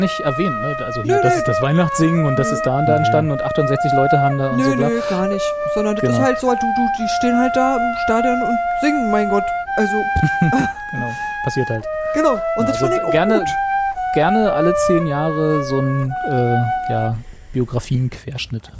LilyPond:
\new Staff \with { instrumentName = "flute" } { \time 4/4 \tempo 4 = 112 dis''2 f''8 dis''8 cis''4 | dis''4 f''4 dis''4 f''4 | cis''4 d''2 dis''4 | g''4 f''2.~ |
f''2 g''2 | gis''2 dis''4 e''4~ | e''4 g''4 fis''4 d''4 | cis''2 fis''2 | }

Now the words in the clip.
nicht erwähnt, ne? Also hier, Nö, das nö. ist das Weihnachtssingen und das ist da und da entstanden und 68 Leute haben da und Nö, so bla. nö, gar nicht. Sondern das Genau. ist halt so, du, du, die stehen halt da im Stadion und singen, mein Gott. Also, Genau, passiert halt. Genau. Und das Also fand ich auch gerne, gut. gerne alle zehn Jahre so ein äh, ja, Biografien-Querschnitt.